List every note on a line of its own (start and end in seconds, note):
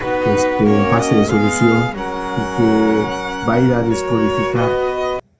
0.00 0.62 B3
0.00 0.65 D#4
0.00 1.28 F#4
0.00 0.65 B4
0.62 1.28 A#3
0.62 1.29 C#4
0.62 0.99 C#5
0.99 1.29 D#5
1.28 1.93 G#3
1.28 1.94 B3
1.28 1.93 G#4
1.28 1.94 F5
1.93 4.54 F#3
1.93 3.89 C#4
1.93 4.56 A#4
1.93 3.90 F#5
3.89 5.19 F#4
3.89 4.55 C#5
4.55 5.20 B3
4.55 5.20 B4
4.55 5.20 D#5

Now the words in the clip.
este, en fase de solución y que va a ir a descodificar.